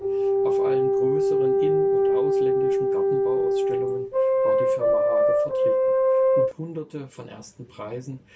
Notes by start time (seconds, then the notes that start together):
0.00 G4
4.12 C5
4.80 D5
5.50 C5